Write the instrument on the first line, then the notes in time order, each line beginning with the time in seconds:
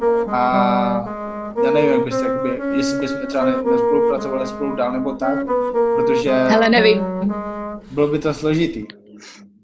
bassoon
0.00 A#3
0.26 G#3
0.51 G3
1.03 G#3
1.54 A#3
2.10 C4
2.57 C#4
3.39 C4
3.64 A#3
4.15 G#3
5.19 C#4
5.46 B3
5.72 A#3
6.25 G#3
6.74 F#3
7.28 G#3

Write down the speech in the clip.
a já nevím, jak byste, jakoby, jestli bychom třeba ne, nespolupracovali spolu dál nebo tak, protože... Hele, nevím. Bylo by to složitý.